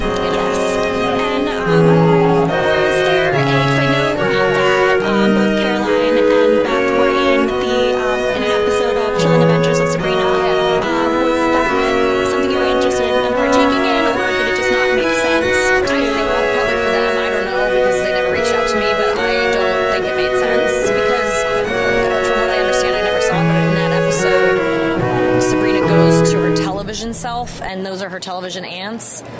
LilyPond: <<
  \new Staff \with { instrumentName = "violin" } { \time 4/4 \tempo 4 = 72 dis''2 gis'4 dis''4 | e''4 cis''4 dis''4 b'4 | cis''4 dis''2 cis''4 | dis''4 e''2 dis''4 |
e''4 fis''4 gis''8 fis''8 e''4~ | e''4 dis''4 e''4 fis''8 e''8 | dis''4 e''4 fis''8 e''8 dis''4 | cis''2 b'2 | }
  \new Staff \with { instrumentName = "clarinet" } { \time 4/4 gis'2. c''4 | cis''4 ais'2 gis'4 | fis'2 gis'2 | fis'4 e'4 fis'2 |
cis''4. b'4. cis''4~ | cis''4 b'2 cis''4 | b'2 cis''4. b'8~ | b'4 ais'4 fis'4 gis'4 | }
  \new Staff \with { instrumentName = "cello" } { \time 4/4 c'2 cis'4 fis'4 | gis'4 fis'4 dis'2 | cis'4 b2. | ais4 b4 cis'4. b8~ |
b8 ais8 fis'4 e'8 fis'8 gis'4 | fis'2 gis'4 fis'4~ | fis'4 gis'4 fis'4. gis'16 a'16 | gis'4 fis'8 e'8 dis'4 e'8 dis'8 | }
  \new Staff \with { instrumentName = "double bass" } { \time 4/4 fis2 e4 dis4 | cis4 fis4 g4 gis4 | ais4 b4 gis4 e4 | fis4 gis4 ais4 b4 |
cis'4 dis'4 e'8 dis'8 cis'8 b8 | ais4 b4 ais8 gis8 ais4 | b8 ais8 gis4 ais4 b4 | e4 fis4 b,4 e4 | }
>>